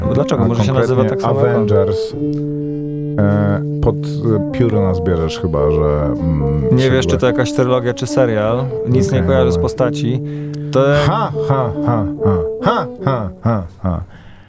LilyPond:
\new Staff \with { instrumentName = "tuba" } { \time 4/4 \tempo 4 = 143 c'4 fis4 g4 gis4 | a4 d2.~ | d2~ d16 d'8 c'8 ais8.~ | ais4~ ais16 a4 d'8 c'8 ais8 a16~ |
a16 g4 d'4 cis'4 d'8 cis'16~ | cis'16 b8 a8 g4 a4 d8.~ | d2. a4 | d'4 a4 b4 fis4 | }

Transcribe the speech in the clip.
No dlaczego? A Może się nazywa tak samo. Avengers. E, pod e, pióro nas bierzesz chyba, że... Mm, Nie wiesz, czy to jakaś trylogia, czy serial. Nic nie Okej, kojarzę z postaci. To Ha, ha, ha, ha, ha, ha, ha, ha.